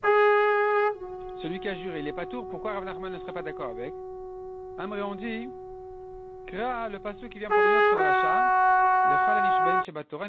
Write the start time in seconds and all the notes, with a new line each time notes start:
0.03 G#4
0.93 F#4
7.50 G#4
7.98 F#4